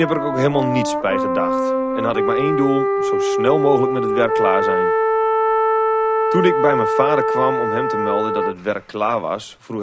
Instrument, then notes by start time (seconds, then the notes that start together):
trombone
0.00 E4
0.51 D4
1.08 C4
2.13 G4
4.27 A4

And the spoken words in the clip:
heb ik er ook helemaal niets bij gedacht. En had ik maar één doel, zo snel mogelijk met het werk klaar zijn. Toen ik bij mijn vader kwam om hem te melden dat het werk klaar was, vroeg